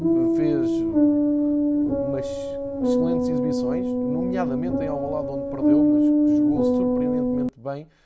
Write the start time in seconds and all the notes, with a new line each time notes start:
0.00 E4
0.92 D4
1.88 C#4
2.81 B3
4.69 C#4
5.60 D4
6.56 B3